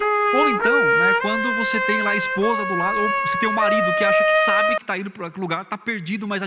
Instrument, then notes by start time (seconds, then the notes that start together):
trumpet
0.00 G#4
0.60 A#4
1.20 C5
2.41 C#5
3.58 D#5